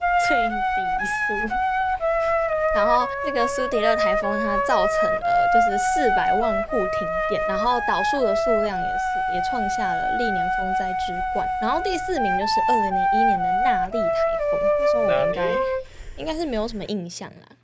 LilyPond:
\new Staff \with { instrumentName = "flute" } { \time 4/4 \tempo 4 = 121 f''4 fis''4 gis''4 fis''4 | e''4 dis''4 cis''4. dis''8~ | dis''8 cis''4 dis''4 f''4 fis''8~ | fis''4 e''8 dis''2 gis''8~ |
gis''8 e''4 fis''2~ fis''8~ | fis''1~ | fis''8 g''8 a''4 g''4 fis''4 | e''4 d''2 c''4 | }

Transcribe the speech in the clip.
翠迪苏。然后那个苏迪勒台风，它造成了就是四百万户停电，然后倒数的数量也是也创下了历年风灾之冠。然后第四名就是二零零一年的纳利台风，那时候我们应该应该是没有什么印象啦。